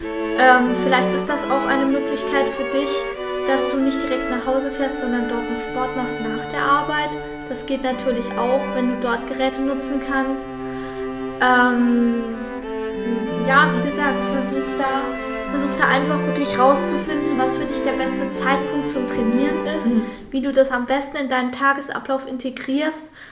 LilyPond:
<<
  \new Staff \with { instrumentName = "violin" } { \time 4/4 \tempo 4 = 95 cis''4 d''4 e''4 cis''4~ | cis''4 d''4 e''4 fis''4~ | fis''1~ | fis''8 d''2 e''4.~ |
e''1~ | e''4 d''2 e''4~ | e''4 d''2 c''4~ | c''2 b'2 | }
  \new Staff \with { instrumentName = "violin" } { \time 4/4 a'2 b'4 a'4 | cis''4 b'4 a'2~ | a'1~ | a'8 b'2 g'4.~ |
g'1 | a'2 g'2 | c''2 b'4 g'4 | e'4 a'4 g'2 | }
  \new Staff \with { instrumentName = "viola" } { \time 4/4 e'4 fis'4 e'4. fis'8 | g'4 fis'4 e'4 d'4~ | d'1~ | d'2~ d'8 c'4.~ |
c'1~ | c'2 b4 c'4~ | c'4 a'4 g'8 f'8 e'4 | c'4 d'2. | }
  \new Staff \with { instrumentName = "cello" } { \time 4/4 a4 fis4 gis4 a4 | ais4 b4 cis'4 d'4~ | d'4 d2.~ | d8 g2 c'4.~ |
c'8 c2 c'4 b8 | a8 g8 f4 g4 c'8 b8 | a8 g8 f4 g4 c4 | a8 g8 fis8 d8 g2 | }
>>